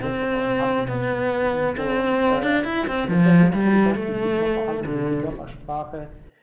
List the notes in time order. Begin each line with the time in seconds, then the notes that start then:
0.00 C4
0.87 B3
1.77 C4
2.42 D4
2.64 E4
2.87 C4
3.08 F3
3.52 G3
3.95 A3
4.85 D3